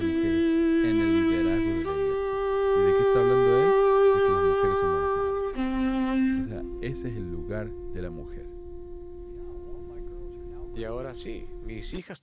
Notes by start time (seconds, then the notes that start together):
0.00 E4
1.84 G4
5.54 C4
6.45 F4